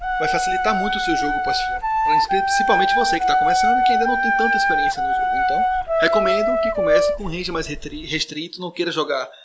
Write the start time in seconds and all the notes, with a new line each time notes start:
0.00 F#5
1.81 A5
2.28 G5
3.18 F#5
4.04 G5
4.95 F#5
5.87 E5
6.74 D5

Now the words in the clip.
vai facilitar muito o seu jogo pós-flop. Principalmente você que está começando e que ainda não tem tanta experiência no jogo. Então, recomendo que comece com range mais restrito, não queira jogar